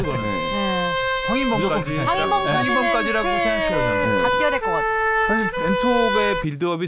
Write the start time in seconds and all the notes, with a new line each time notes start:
0.03 C5
1.85 C#5
3.71 B4
4.61 A4
5.52 B4